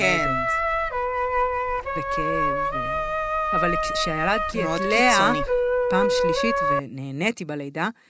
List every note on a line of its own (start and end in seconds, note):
0.00 0.90 E5
0.90 1.81 B4
1.84 2.71 C#5
2.71 4.52 D#5
4.55 5.45 C#5
5.46 6.35 B4
6.35 6.79 C#5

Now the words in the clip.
כן. וואו. וכאב, ווואו. אבל כשילדתי את לאה, קיצוני. פעם שלישית ונהניתי בלידה,